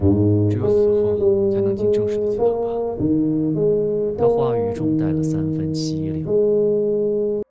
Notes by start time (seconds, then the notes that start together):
0.00 G#2
0.61 G#3
1.19 G3
1.77 G#3
2.38 A#3
2.99 D#3
3.55 G#3
4.18 A#3
4.76 D#3
6.26 G#3